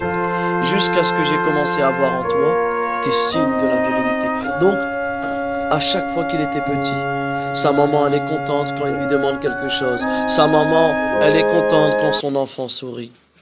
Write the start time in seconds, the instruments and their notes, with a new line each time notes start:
0.00 tuba F3, trombone F4, horn A4, trumpet C5
2.22 tuba A#3, horn A#4, trumpet C#5
3.31 tuba C4, trombone D#4, horn G#4, trumpet D#5
4.43 tuba C#4, trombone C#4, trumpet F5
6.66 tuba C#3
8.91 tuba C#4
9.44 trumpet F#5
9.98 tuba C4, trombone D#4, trumpet G#5
11.12 tuba G#3, horn C5